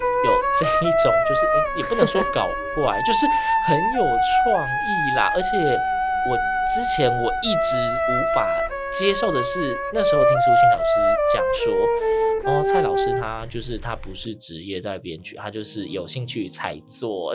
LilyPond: \new Staff \with { instrumentName = "flute" } { \time 4/4 \tempo 4 = 145 b'4 cis''8 dis''8 e''4 dis''4 | cis''2. a''4~ | a''4. fis''4. gis''4~ | gis''4 fis''2.~ |
fis''2 e''2~ | e''4 cis''2. | d''4 f''4 e''4 d''8 c''8 | ais'4 a'4 g'2 | }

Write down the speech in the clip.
有这一种，就是哎，也不能说 搞怪，就是很有创意啦。而且我之前我一直无法接受的是，那时候听苏青老师讲说。哦，蔡老师他就是他不是职业在编曲，他就是有兴趣才做。